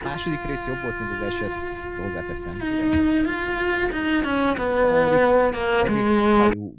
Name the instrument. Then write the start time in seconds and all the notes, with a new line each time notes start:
cello
0.03 F4
2.60 D#4
3.25 F4
3.92 D#4
4.24 C#4
4.57 B3
5.53 A#3
5.88 G#3